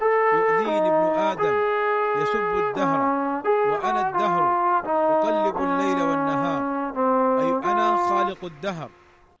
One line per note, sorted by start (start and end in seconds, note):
0.00 0.65 A4
0.65 1.35 D#4
1.38 2.75 G#4
2.75 3.44 C#4
3.44 3.79 G#4
3.82 4.14 F#4
4.14 4.83 F4
4.84 5.54 D#4
5.57 6.94 C#4
6.94 7.63 C4
7.63 8.32 F4